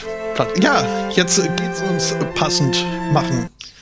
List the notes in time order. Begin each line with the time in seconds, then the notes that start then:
0.00 A3 A4 C5 E5
0.58 G3 F5
1.14 F3 G4 G5
1.75 E3
2.30 F3 F4 A5
2.88 E4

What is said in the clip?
Platz. Ja, jetzt geht's uns passend machen.